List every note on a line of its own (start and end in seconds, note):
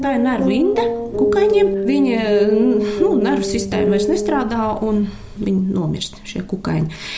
0.00 0.37 C#4
0.38 0.74 C4
0.74 1.11 A#3
1.13 1.49 G#3
1.49 2.23 G3
2.23 2.96 G#3
2.96 3.70 G3
3.70 4.45 G#3